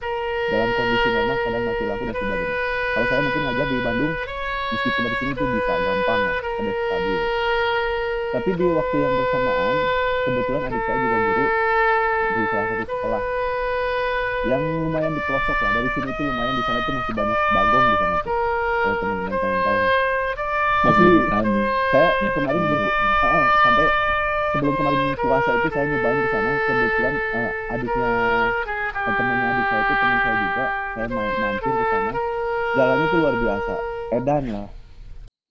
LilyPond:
\new Staff \with { instrumentName = "oboe" } { \time 4/4 \tempo 4 = 56 ais'2 b'2 | cis''4 b'4 ais'2 | b'2 a'2 | b'2 d''4 dis''4 |
d''4 ais'4 c''4 d''4 | c''4 d''2 c''8 ais'8 | a'2 ais'8. gis'16 g'4~ | g'4 c''8 a'8 ais'2 | }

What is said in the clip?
dalam kondisi normal kadang mati lampu dan sebagainya. Kalau saya mungkin ngajar di Bandung meskipun dari sini tuh bisa gampang lah ada stabil. Tapi di waktu yang bersamaan kebetulan adik saya juga guru di salah satu sekolah yang lumayan di pelosok lah. Dari sini tuh lumayan di sana tuh masih banyak bagong di sana tuh. Kalau teman-teman pengen tahu mah. Asli, Saya ya, kemarin berku-. Heeh, sampai sebelum kemarin puasa itu saya nyobain ke sana. Kebetulan eh, adiknya eh, temannya adik saya itu teman saya juga saya ma- mampir ke sana. Jalannya tuh luar biasa edan lah.